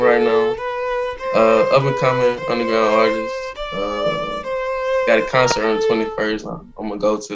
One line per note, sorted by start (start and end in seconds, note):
0.00 0.57 A4
0.57 1.16 B4
1.18 1.77 C5
1.80 2.37 B4
2.37 3.55 C5
3.56 4.43 D5
4.43 5.30 C5
5.30 5.60 A#4
5.62 6.21 A4